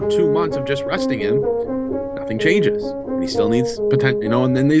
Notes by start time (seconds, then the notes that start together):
0.00 G#3
0.50 C#4
0.95 C4
1.18 G#3
1.42 A#3
1.67 C4
1.91 C#4
2.37 G#3
2.82 C#4
3.07 C4
3.34 A#3
3.76 G#3
4.24 C#4